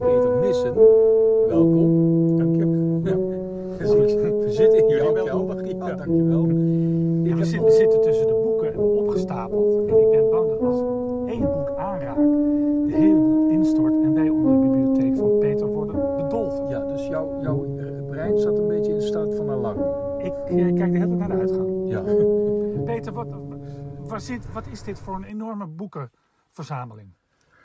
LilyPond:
\new Staff \with { instrumentName = "tuba" } { \time 4/4 \tempo 4 = 79 b4 a4 e2 | fis4 gis4 a4 fis4 | e2 a4. gis8 | fis8 gis8 a4 b4 cis'4 |
d'4 dis'2 c'4 | gis4 cis'2 cis4 | gis2 cis'4 f4 | fis4 gis4 cis2 | }